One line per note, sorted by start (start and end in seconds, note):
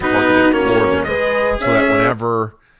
0.00 0.51 B3
0.00 0.53 D#4
0.00 1.03 F#4
0.00 0.53 B4
0.51 1.05 A#3
0.51 1.06 C#4
0.51 1.03 C#5
1.03 1.58 G#3
1.03 2.11 G#4
1.03 1.60 B4
1.03 1.56 D#5
1.59 2.11 C#4
1.59 2.11 C#5
1.59 2.11 E5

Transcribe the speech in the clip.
carpeted floor there, so that whenever